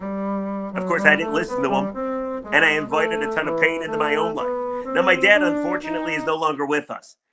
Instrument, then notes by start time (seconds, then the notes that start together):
bassoon
0.00 G3
0.73 F#3
0.96 G3
1.19 A3
1.48 B3
1.68 G3
1.93 C4
2.43 G#3
2.89 A3
3.42 E3
3.86 A3
4.36 B3
4.83 C4
5.33 D4
5.82 D#4